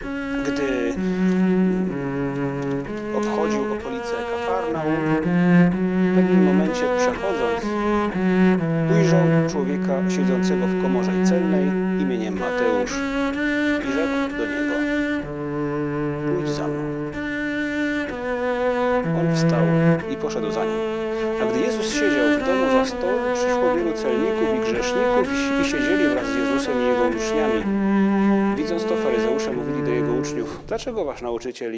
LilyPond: \new Staff \with { instrumentName = "cello" } { \time 4/4 \tempo 4 = 63 cis'4 fis4 cis4 gis4 | ais4 dis8 f8 fis4 b8 ais8 | gis8 fis8 e4 fis2~ | fis4 b8 cis'8 d'8 cis'8 d'4 |
d2 d'4 b4 | e4 a2 d'8 c'8 | b4 a4 b8 cis'8 d'8 cis'8 | b8 a8 g4 a4 d4 | }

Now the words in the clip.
gdy mm, obchodził okolice Kafarnaum, w pewnym momencie przechodząc, ujrzał człowieka siedzącego w komorze celnej imieniem Mateusz i rzekł do niego: Pójdź za mną. On wstał i poszedł za nim. A gdy Jezus siedział w domu za stołem, przyszło wielu celników i grzeszników i siedzieli wraz z Jezusem i jego uczniami. Widząc to, faryzeusze mówili do jego uczniów: Dlaczego wasz nauczyciel